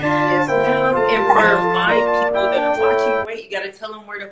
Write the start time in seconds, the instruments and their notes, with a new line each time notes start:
0.00 tuba D4, trombone F4, horn D5, trumpet A5
0.47 tuba A#3, trombone E4, horn C5, trumpet G5
0.92 tuba A3, trombone F4, trumpet A5
1.16 tuba G3, horn A#4
1.40 tuba F3, horn C5
1.62 horn A4
1.87 tuba A#3, horn D5, trumpet A#5
2.07 trumpet A5
2.33 trombone E4, trumpet G5
2.55 trombone D4
2.75 tuba A3, horn C#5
2.82 trombone E4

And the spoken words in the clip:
Yes, ma'am. And for my people that are watching, wait, you got to tell them where to